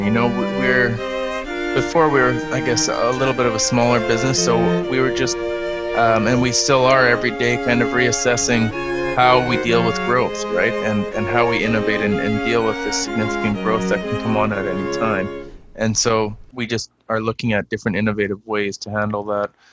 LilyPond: <<
  \new Staff \with { instrumentName = "violin" } { \time 4/4 \tempo 4 = 124 d''2 dis''4 f''4 | g''1 | f''4 dis''4 d''2~ | d''2 dis''4 f''4~ |
f''4. fis''8 gis''4 fis''4 | f''4 dis''2 cis''4 | dis''4 f''4 fis''4 f''4 | dis''2 cis''2 | }
  \new Staff \with { instrumentName = "violin" } { \time 4/4 b'2 c''4 ais'4~ | ais'2. c''4~ | c''4 a'4 ais'2~ | ais'2 gis'2~ |
gis'2 cis''8 c''8 ais'8 c''8 | cis''4 c''2 ais'4 | gis'2 ais'4 f'4 | ais'4 gis'8 fis'8 f'2 | }
  \new Staff \with { instrumentName = "viola" } { \time 4/4 g'2. f'4 | dis'1 | f'1~ | f'2 dis'4 cis'4~ |
cis'4. dis'8 f'4 fis'4 | gis'2. f'4 | dis'4 cis'2.~ | cis'4 c'4 gis2 | }
  \new Staff \with { instrumentName = "cello" } { \time 4/4 g2 c'4 d'4 | dis'4 dis4 dis'8 d'8 c'8 ais8 | a4 f4 ais2~ | ais2 c'4 cis'4~ |
cis'2 cis4 dis4 | f8 fis8 gis2 ais4 | c'4 cis'4 ais4 gis4 | fis4 gis4 cis2 | }
>>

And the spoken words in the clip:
You know, we're before we were, I guess, a little bit of a smaller business, so we were just, um, and we still are every day, kind of reassessing how we deal with growth, right, and and how we innovate and, and deal with this significant growth that can come on at any time. And so we just are looking at different innovative ways to handle that